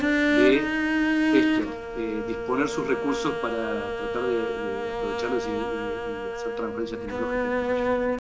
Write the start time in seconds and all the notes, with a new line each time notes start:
0.00 D4
0.53 D#4
1.63 A#3
7.10 B3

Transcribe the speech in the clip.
de esto, eh, disponer sus recursos para tratar de, aprovecharlos y, hacer transferencia tecnológica y desarrollar.